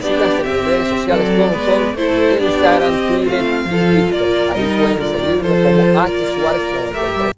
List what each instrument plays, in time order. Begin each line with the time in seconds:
0.00 cello B3, viola D4, violin G4 D5
0.41 viola C4, cello C4, violin E5
1.08 cello F#3, violin A4 D5
1.52 cello G#3, viola B3, violin B4
1.94 cello A3, viola E4, violin A4 C5
2.38 cello B3, viola D4, violin G4 D5
2.78 cello C4, viola C4, violin D#5
3.24 cello A3, violin F4 F5
3.65 cello F3
3.71 viola F4, violin A4
4.11 cello A#3, violin A#4 D5
4.54 cello G3, viola D#4, violin D#5
4.98 cello D3, viola F4, violin D5
5.18 cello D#3
5.41 cello F3, violin A4 C5
6.05 cello A#3, violin A#4 D5
6.92 cello A3, viola G4, violin E5
7.15 cello G3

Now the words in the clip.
sigas en mis redes sociales como son Instagram, Twitter y TikTok. Ahí pueden seguirme como H Suárez 93